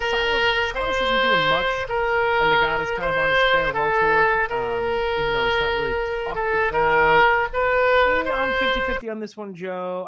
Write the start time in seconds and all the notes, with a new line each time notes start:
0.00 A#4
0.74 C5
1.88 A#4
3.01 C5
3.73 A4
4.49 A#4
6.34 A4
6.73 A#4
7.53 B4
8.24 C5